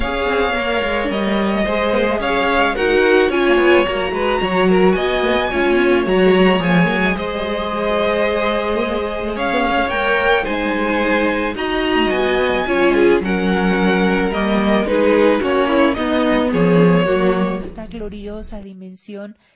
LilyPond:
<<
  \new Staff \with { instrumentName = "violin" } { \time 4/4 \tempo 4 = 109 f''2 dis''2 | f''4 fis''4 gis''4 ais''4~ | ais''4 gis''2 ais''4 | gis''4 dis''2.~ |
dis''4 f''4 g''4 gis''4~ | gis''4 ais''4 gis''2 | fis''2 dis''4 b'4 | cis''4 dis''4 cis''2 | }
  \new Staff \with { instrumentName = "violin" } { \time 4/4 cis''2. c''4 | cis''4 ais'4 cis''4. b'8 | cis''8 ais'8 dis''4 cis''2~ | cis''4 c''2.~ |
c''4 cis''2 c''4~ | c''4 dis''2 cis''8 gis'8 | ais'2. gis'4 | fis'8 e'8 dis'4 gis'4 fis'4 | }
  \new Staff \with { instrumentName = "viola" } { \time 4/4 gis'4 ais'2 gis'4~ | gis'4 fis'4 f'4 fis'4~ | fis'2 f'4 fis'4 | gis'1~ |
gis'2 ais'4 dis'4~ | dis'4 fis'2 f'4 | cis'2 ais4 dis'4 | cis'4 b2 ais4 | }
  \new Staff \with { instrumentName = "cello" } { \time 4/4 cis'8 c'8 ais8 gis8 g4 gis4 | cis'4 dis'4 cis'8 b8 ais8 gis8 | fis4 b4 cis'4 fis4 | f8 fis8 gis2.~ |
gis4 cis'4 ais4 gis4~ | gis4 dis'4 b4 cis'4 | fis2 g4 gis4 | ais4 b4 f4 fis4 | }
>>